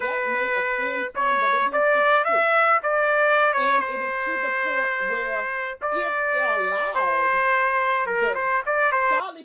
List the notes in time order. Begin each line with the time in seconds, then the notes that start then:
0.00 B4
1.15 C#5
1.72 D5
2.24 E5
2.82 D5
3.53 C#5
3.80 C5
5.81 D5
6.94 C5
8.06 A#4
8.34 C5
8.66 D5
8.92 C5